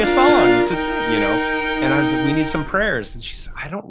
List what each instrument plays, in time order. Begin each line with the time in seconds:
0.00 cello D4, viola F4, violin A#4 F5
0.69 cello D#4, viola D#4, violin G5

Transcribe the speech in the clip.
a song to sing, you know? And I was like, We need some prayers. And she said, I don't